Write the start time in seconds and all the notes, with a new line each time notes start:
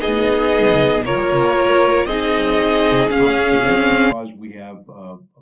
0.00 B3 D#4 G#4 D#5
1.02 A#3 F4 A#4 C#5
2.05 C4 D#4 G#4 D#5
3.10 C#4 F5
3.63 C4